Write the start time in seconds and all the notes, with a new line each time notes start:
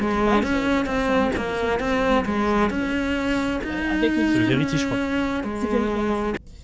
0.00 G#3
0.42 C#4
0.85 C4
1.36 A#3
1.79 C4
2.25 G#3
2.69 C#4
3.63 D#4
4.53 C#4
5.43 G#3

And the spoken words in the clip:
équipage, donc sur un autre vaisseau dont j'ai oublié le nom, je suis désolé. avec c'est le Verity, je crois. C'est le Verity, ouais, merci.